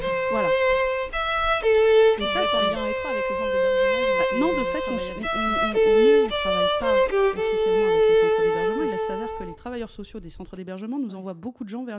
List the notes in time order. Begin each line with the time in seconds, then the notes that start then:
0.00 C5
1.12 E5
1.62 A4
2.20 D5
2.75 C5
5.22 E5
5.73 A4
6.30 D5
6.82 C5
7.10 G4
7.36 A4